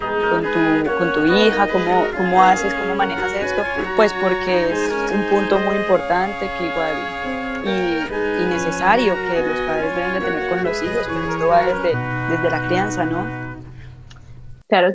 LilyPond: <<
  \new Staff \with { instrumentName = "trumpet" } { \time 4/4 \tempo 4 = 141 gis'8 ais'8 b'4 cis''4 dis''4~ | dis''4 f''2 fis''4 | gis''4 ais''2 gis''4~ | gis''4 dis''4 f''2~ |
f''2 g''4 gis''4~ | gis''4 ais''4 gis''2 | fis''4 e''8 dis''8 cis''4. b'8~ | b'1 | }
  \new Staff \with { instrumentName = "oboe" } { \time 4/4 dis'4 gis'4 fis'2 | b'8 ais'8 gis'2 ais'4 | b'8 cis''2~ cis''8 c''8 ais'8 | c''2 cis''2~ |
cis''2. b'4~ | b'4 cis''8 ais'8 dis''4 cis''4~ | cis''4 b'4. ais'16 gis'16 ais'4 | fis'1 | }
  \new Staff \with { instrumentName = "cello" } { \time 4/4 b8 cis'8 dis'4 cis'4 b8 dis'8 | gis'8 fis'8 f'8 dis'8 cis'4. fis'8~ | fis'8 f'8 fis'4. dis'4 cis'8 | dis'4 gis'2.~ |
gis'2 ais'4 dis'4 | cis'4 fis'2 f'4 | fis'4 gis'2 fis'8 cis'8 | dis'1 | }
  \new Staff \with { instrumentName = "tuba" } { \time 4/4 gis2 ais4 b8 ais8 | gis4 cis'8 b8 ais8 gis8 ais8 fis8 | cis'4 fis2 gis4~ | gis2 cis'2~ |
cis'4 c'4 ais4 gis4 | f4 fis4 b4 cis'4 | ais4 gis8 fis8 e4 fis4 | b,1 | }
>>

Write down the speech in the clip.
con, tu, con tu hija? ¿Cómo, ¿Cómo haces, cómo manejas esto? Pues porque es un punto muy importante que igual y, necesario que los padres deben de tener con los hijos, pues esto va desde, desde la crianza, ¿no? Claro